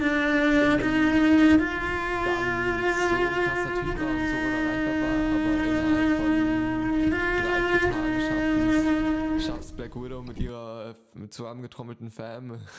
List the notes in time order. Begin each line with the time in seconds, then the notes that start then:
0.00 D4
0.81 D#4
1.59 F4
3.96 D#4
7.12 F4
7.91 D#4